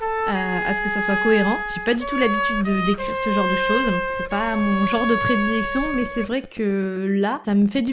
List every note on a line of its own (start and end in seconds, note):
0.00 0.33 A4
0.33 1.98 G#4
2.00 2.64 C#5
2.64 2.97 D#5
2.97 4.29 C5
4.29 6.27 C#5